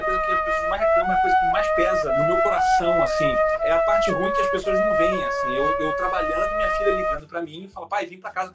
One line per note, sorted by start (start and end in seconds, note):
0.00 0.76 D#5
0.78 1.02 E5
1.02 1.53 F#5
1.53 2.04 D#5
2.06 2.55 E5
2.55 2.81 F#5
2.83 3.06 E5
3.06 3.57 D#5
3.58 4.08 E5
4.08 4.59 C#5
4.63 5.12 D#5
5.12 6.14 C#5
6.14 7.16 D#5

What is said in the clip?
A coisa que as pessoas mais reclamam, é a coisa que mais pesa no meu coração, assim. É a parte ruim que as pessoas não veem, assim. Eu, eu trabalhando, minha filha ligando pra mim e fala, pai, vem pra casa que